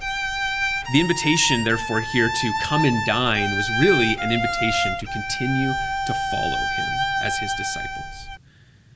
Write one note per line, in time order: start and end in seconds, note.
0.00 0.83 G5
0.85 1.68 A#5
1.69 3.33 A5
3.33 4.17 G5
4.17 5.00 F5
5.06 8.37 G5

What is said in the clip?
The invitation, therefore, here to come and dine was really an invitation to continue to follow him as his disciples,